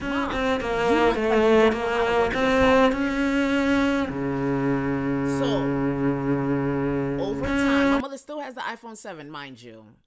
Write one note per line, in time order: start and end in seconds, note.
0.01 0.30 C#4
0.32 0.60 C4
0.60 1.15 A#3
1.15 1.72 A3
1.72 2.30 A#3
2.34 2.92 C4
2.92 4.08 C#4
4.09 7.44 C#3
7.46 8.00 C#4